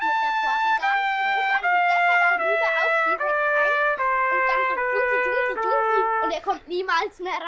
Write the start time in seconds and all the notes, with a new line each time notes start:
0.00 A5
0.81 G5
1.62 F5
2.38 E5
3.18 D5
3.98 C5
4.76 B4
5.56 A4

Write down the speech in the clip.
mit der Portal Gun Oh und ja. an die Decke darüber auch direkt eins und dann so dunki, dunki, dunki und er kommt niemals mehr